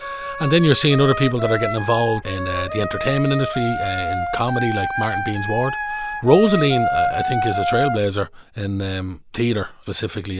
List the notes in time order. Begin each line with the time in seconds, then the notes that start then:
0.00 C#5
0.88 D#5
1.37 E5
1.76 G#5
2.24 C#5
2.67 D#5
3.52 F5
4.46 G5
5.33 G#5
6.24 D#5
6.69 F5
7.10 F#5
7.53 F5